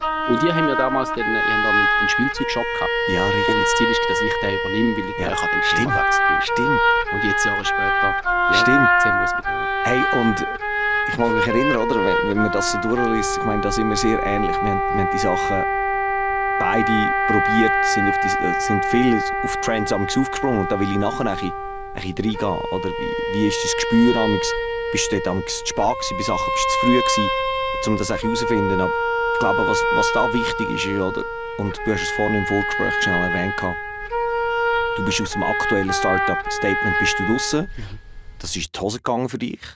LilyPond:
\new Staff \with { instrumentName = "oboe" } { \time 4/4 \tempo 4 = 51 dis'4 gis'4 ais'2~ | ais'8 gis'8 g'8 ais'8 gis'8 g'8 f'4 | g'4 gis'8 ais'16 c''16 ais'8 f'8 g'4~ | g'1~ |
g'2. ais'4~ | ais'2 c''2 | ais'2. gis'4~ | gis'4 ais'4 gis'8 g'8 gis'4 | }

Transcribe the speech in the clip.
Und ihr haben ja damals den, ich da mit einen Spielzeugshop gehabt. Ja, richtig. Und das Ziel ist, dass ich den übernehme, weil ich ja. an dem Stimmt. Thema da bin. Stimmt. Und jetzt Jahre später ja, Stimmt. sehen wir es wieder. Ja. Hey, und ich mag mich erinnern, oder, wenn, wenn man das so durchliest, ich meine, da sind wir sehr ähnlich. Wir haben, wir haben die Sachen beide probiert, sind, auf die, sind viel auf Trends aufgesprungen und da will ich nachher ein bisschen, ein bisschen reingehen. Oder wie, wie ist das Gespür? Amix? Bist du dort zu spät bei Sachen? Bist du zu früh gewesen, um das herauszufinden? Aber ich glaube, was, was da wichtig ist, oder? Und du hast es vorhin im Vorgespräch schnell erwähnt, du bist aus dem aktuellen Startup-Statement bist du draußen. Mhm. Das ist die Hose gegangen für dich.